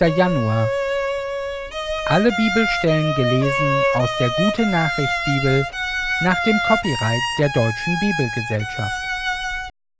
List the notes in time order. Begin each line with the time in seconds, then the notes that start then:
0.04 C#5
1.71 D#5
2.29 F5
2.86 D#5
3.42 C#5
3.99 D#5
4.57 F5
5.72 F#5
6.30 F5
6.83 A#5
7.42 G#5
8.59 F#5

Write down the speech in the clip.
Januar Alle Bibelstellen gelesen aus der Gute Nachricht Bibel nach dem Copyright der Deutschen Bibelgesellschaft.